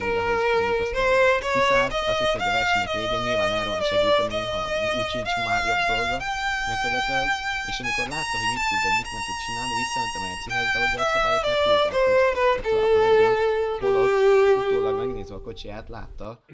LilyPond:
\new Staff \with { instrumentName = "violin" } { \time 4/4 \tempo 4 = 126 ais'2 c''4 cis''4 | dis''4 f''4 dis''2 | d''4 dis''2 f''4~ | f''4 g''2.~ |
g''8 gis''8 ais''4 a''4 ais''4~ | ais''2 g''4 e''4 | d''4 c''4 b'8 a'4.~ | a'4 g'2. | }